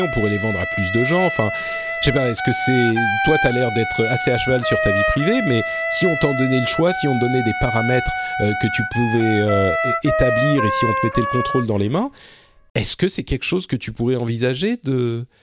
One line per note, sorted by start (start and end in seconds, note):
0.00 2.36 E5
2.36 2.92 F#5
2.95 3.50 G5
3.50 4.61 F#5
4.62 5.17 D#5
5.18 6.85 E5
6.85 8.91 F#5
8.91 9.19 G#5
9.19 9.47 F#5
9.47 10.03 E5
10.05 10.57 D#5
10.57 11.12 C5
11.12 11.68 C#5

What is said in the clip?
On pourrait les vendre à plus de gens. Enfin, je sais pas. Est-ce que c'est toi, tu as l'air d'être assez à cheval sur ta vie privée, mais si on t'en donnait le choix, si on donnait des paramètres euh, que tu pouvais établir et si on te mettait le contrôle dans les mains, est-ce que c'est quelque chose que tu pourrais envisager de